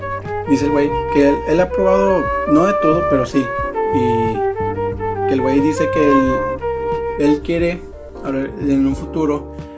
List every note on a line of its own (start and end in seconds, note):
0.00 0.21 C#5
0.23 0.44 G#4
0.44 1.68 A#4
1.69 2.06 B4
2.06 2.45 C#5
2.45 3.27 D5
3.32 3.73 C#5
3.73 4.33 A4
4.33 4.53 G4
4.55 4.74 A4
4.74 4.94 A#4
4.99 5.15 A4
5.15 5.35 G4
5.37 5.55 A4
5.55 5.76 A#4
5.76 6.58 C5
6.60 7.21 A#4
7.21 7.41 A4